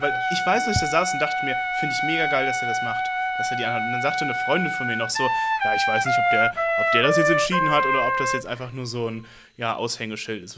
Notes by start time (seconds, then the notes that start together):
0.00 F#5
5.14 A5
5.60 G5
6.05 F5
6.56 E5
7.02 D5
7.51 C5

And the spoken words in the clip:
Weil ich weiß dass ich da saß und dachte mir, finde ich mega geil, dass er das macht. Dass er die anhat. Und dann sagte eine Freundin von mir noch so, ja, ich weiß nicht, ob der, ob der das jetzt entschieden hat oder ob das jetzt einfach nur so ein ja, Aushängeschild ist.